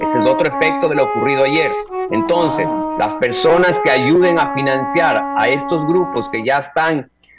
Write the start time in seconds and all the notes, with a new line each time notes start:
0.00 D#4
0.47 C#4
0.92 G#4
1.87 F#4
2.08 E4
2.30 D#4
3.23 F#4
3.67 G#4
4.15 C#4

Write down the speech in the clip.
Ese es otro efecto de lo ocurrido ayer. Entonces, ah. las personas que ayuden a financiar a estos grupos que ya están